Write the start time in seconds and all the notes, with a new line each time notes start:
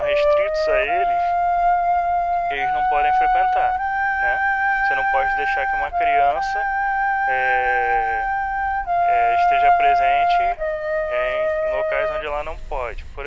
0.00 D5
0.41 D#5
0.86 F5
2.55 F#5
3.77 G5
5.91 F5
6.33 G5
8.85 F5
10.57 D#5